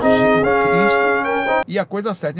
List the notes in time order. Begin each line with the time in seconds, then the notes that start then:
0.00 C4 D#4 G#4 D#5
0.42 C#4 F5
1.24 A#4 G5
1.45 D#4 C5